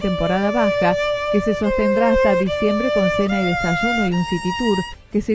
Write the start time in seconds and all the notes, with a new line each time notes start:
0.00 D5
1.63 C5
2.47 D5
3.28 F5
4.11 A#5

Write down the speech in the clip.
temporada baja que se sostendrá hasta diciembre con cena y desayuno y un city tour que se